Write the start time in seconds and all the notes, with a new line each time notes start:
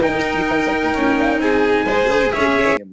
0.00 D#4 A#4 G5
0.94 C#4
1.37 C4 G#4 G#5
1.85 G#3 G#4 C5
2.32 C#4 C#5 E5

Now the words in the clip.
Ole Miss defense, I think you would have a really big game.